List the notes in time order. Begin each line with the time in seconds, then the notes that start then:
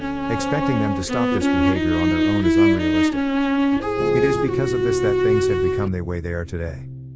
0.00 C#4
1.08 B3
1.40 C#4
1.74 D#4
2.43 E4
2.77 D#4
3.12 C#4
3.81 G#4
4.48 F#4